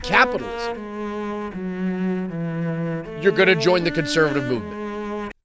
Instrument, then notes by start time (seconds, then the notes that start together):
cello
0.01 B3
0.38 A#3
0.75 G#3
1.53 F#3
2.29 E3
3.04 A3
3.79 D4
4.55 G#3